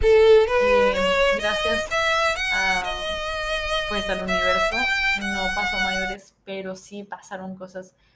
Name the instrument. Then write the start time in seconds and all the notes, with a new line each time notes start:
violin
0.02 A4
0.47 B4
0.93 C#5
1.39 D#5
1.90 E5
2.36 F#5
2.83 D#5
4.28 E5
4.71 G5
5.21 F#5